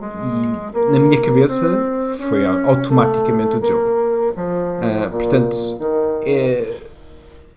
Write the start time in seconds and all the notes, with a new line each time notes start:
0.00 G#3
0.73 A#3
1.47 C4
2.18 C#4
2.88 A3
3.60 A#3
4.36 F3
5.09 A#2
5.79 D#3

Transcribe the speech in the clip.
E na minha cabeça foi automaticamente o Joel. Uh, portanto, é...